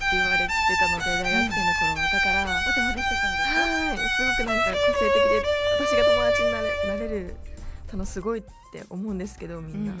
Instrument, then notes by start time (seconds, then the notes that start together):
violin
0.00 G5
0.48 A5
0.99 F#5
1.24 G5
1.50 A5
1.95 G5
2.47 F#5
2.96 G5
3.96 F#5
4.47 E5
4.73 D5
4.95 C#5
5.43 D5